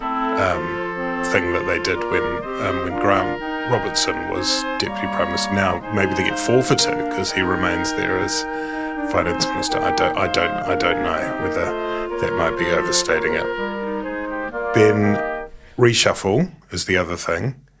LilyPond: <<
  \new Staff \with { instrumentName = "flute" } { \time 4/4 \tempo 4 = 124 a'4 c''2. | d''4 dis''4 f''4 g''4~ | g''4 gis''4 ais''2 | gis''4 f''2 g''4~ |
g''2. gis''4 | g''4 f''2 dis''4~ | dis''4 cis''4 c''4 cis''8 c''8 | ais'4 c''4 d''4 dis''4 | }
  \new Staff \with { instrumentName = "oboe" } { \time 4/4 e'4 a'2. | ais'4 c''4 ais'2~ | ais'4 c''4 cis''2 | c''2 ais'2~ |
ais'2. c''4 | g'4 c''4 ais'8 gis'8 g'4 | c''4 ais'4 a'4 ais'4~ | ais'4 gis'8 g'8 f'4 g'4 | }
  \new Staff \with { instrumentName = "clarinet" } { \time 4/4 c'4 f'4 c'4 f'4~ | f'4 g'4 f'4 dis'4~ | dis'2 ais2 | dis'2 d'4 dis'4~ |
dis'1~ | dis'2 d'4 dis'4 | f'1~ | f'8 dis'4. ais2 | }
  \new Staff \with { instrumentName = "bassoon" } { \time 4/4 a4 f2. | ais4 c'4 d'4 dis'4~ | dis'4 c'4 g2 | gis2 ais4 dis4~ |
dis2 dis'8 d'8 c'4 | ais4 gis4 ais4 c'8 ais8 | a4 ais4 f4 ais4 | g4 gis4 ais4 dis4 | }
>>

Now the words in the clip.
um, thing that they did when um, when Grant Robertson was deputy prime minister. Now maybe they get four for two because he remains there as finance minister. I don't I don't I don't know whether that might be overstating it. Ben reshuffle is the other thing.